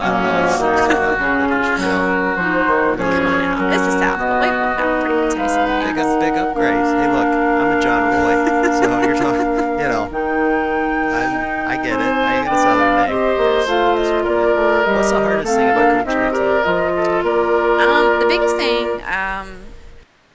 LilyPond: <<
  \new Staff \with { instrumentName = "flute" } { \time 4/4 \tempo 4 = 101 fis'2 gis'4 ais'4 | c''4 cis''4 ais'4 dis''4~ | dis''4 f''8 fis''16 gis''16 fis''4 f''4~ | f''1~ |
f''4 g''2. | gis''4 g''8 f''8 dis''4 f''8 dis''8 | d''4 dis''4 f''4 dis''8 d''8 | dis''4 d''2. | }
  \new Staff \with { instrumentName = "oboe" } { \time 4/4 cis'4 dis'8 fis'4 f'8 fis'4~ | fis'4 gis'4 fis'2~ | fis'4 b'4 ais'2~ | ais'1~ |
ais'1 | c''4 d''4 c''2 | ais'2 a'4 g'8 ais'8~ | ais'8 a'8 ais'2. | }
  \new Staff \with { instrumentName = "clarinet" } { \time 4/4 ais2 cis'2 | dis'4 cis'2 b4 | dis'2. d'4~ | d'1~ |
d'4 dis'2.~ | dis'4 d'4 g'4 f'4~ | f'4 g'4 c'8 d'8 dis'8 g'8 | f'1 | }
  \new Staff \with { instrumentName = "bassoon" } { \time 4/4 fis8 f8 dis4 cis4 fis4 | f8 dis8 f4 fis4 b,4 | b8 ais8 gis4 dis4 ais4~ | ais1~ |
ais4 dis2 dis'4 | c'4 b4 c'8 ais8 a4 | ais8 a8 g4 a8 ais8 c'4 | f4 ais2. | }
>>